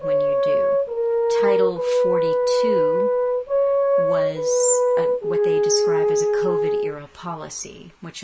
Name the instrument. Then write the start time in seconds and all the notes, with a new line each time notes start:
horn
0.00 C#5
0.87 A#4
1.75 B4
3.47 C#5
4.35 B4
5.21 G#4